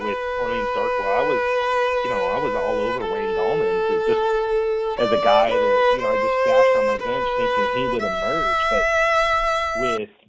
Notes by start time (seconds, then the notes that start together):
0.00 B4
3.00 A4
4.97 D5
5.50 B4
5.99 C5
7.00 B4
7.99 E5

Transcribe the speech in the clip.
With Orleans Darkwa, I was, you know, I was all over Wayne Gallman to just as a guy that you know I just stashed on my bench thinking he would emerge, but with